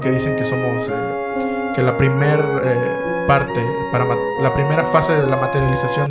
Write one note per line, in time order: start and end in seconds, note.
0.00 0.86 C4
0.00 0.86 D#4
0.00 1.72 G#4
0.00 0.87 D#5
0.86 1.29 C#4
0.86 4.34 C#4
0.86 2.16 F5
1.33 1.74 C4
1.72 2.18 A#3
1.72 2.59 A#4
2.16 2.58 G#3
2.16 2.60 F#5
2.58 3.02 F#3
2.58 3.46 B4
2.58 3.47 G#5
3.04 3.47 F3
3.46 3.91 F#3
3.46 3.90 A#4
3.46 5.20 A#5
3.91 4.34 G#3
3.91 4.35 B4
4.34 4.78 A#3
4.34 5.22 F#4
4.34 5.64 C#5
4.78 5.21 B3
5.20 6.06 C#4
5.20 6.06 F4
5.20 6.06 G#5
5.64 6.06 B4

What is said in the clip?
que dicen que somos, eh, que la primer eh, parte, para la primera fase de la materialización